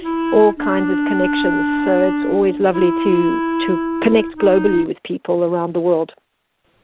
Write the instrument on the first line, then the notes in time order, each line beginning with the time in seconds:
clarinet
0.00 E4
0.56 D4
2.70 E4
4.33 D#4